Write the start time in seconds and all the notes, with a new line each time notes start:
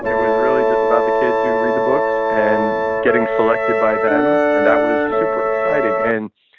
0.00 A3 E4 C#5 A5
3.06 A4 E5
4.07 D4 D5 F#5
5.10 A3 C#5 E5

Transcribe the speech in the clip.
It was really just about the kids who read the books and getting selected by them and that was super exciting. And